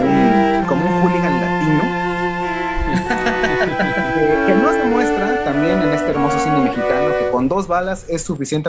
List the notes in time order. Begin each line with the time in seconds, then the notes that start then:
0.00 G3 E4 A#4 G5
0.60 F3 F4 C5 A5
2.42 E4
3.06 D#4 F#4 B4
3.67 E4 G5
4.27 C#4 A4
4.89 D4 F#5
5.51 B3 B4 E5
6.13 A#3 C#4 C#5 F#5
6.73 B3 F#4 B4 D5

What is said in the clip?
un, como un hooligan latino. que, que no se muestra también en este hermoso cine mexicano que con dos balas es suficiente